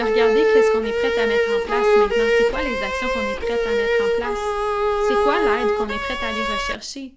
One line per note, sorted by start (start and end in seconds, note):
0.00 0.83 A4
0.83 1.67 A#4
1.67 2.10 G#4
2.10 2.52 A#4
2.53 3.37 C5
3.41 4.23 A#4
4.23 5.89 G#4
5.89 6.73 C#5